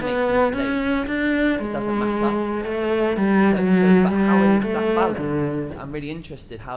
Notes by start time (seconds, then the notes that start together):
0.00 B3
0.53 C#4
1.06 D4
1.59 G#3
2.64 A3
3.16 G3
3.56 F#3
4.08 G3
4.62 A3
5.17 D3